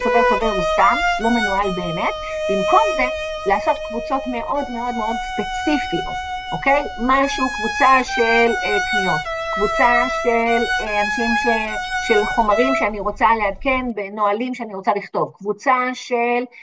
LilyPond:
\new Staff \with { instrumentName = "violin" } { \time 4/4 \tempo 4 = 149 b'4 dis''4 f''4 fis''4 | dis''1~ | dis''2.~ dis''16 fis''8.~ | fis''1~ |
fis''2 gis''2 | g''4 fis''2 e''4~ | e''2 fis''4 gis''4~ | gis''4 fis''2 e''4 | }